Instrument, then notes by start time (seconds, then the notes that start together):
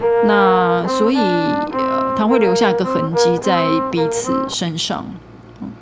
trombone
0.00 A#3
0.85 C4
1.13 D4
1.71 C4
2.26 A#3
2.82 C4
3.13 A#3
3.42 C4
3.94 A#3
4.22 C4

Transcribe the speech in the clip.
那所以呃，它会留下一个痕迹在彼此身上。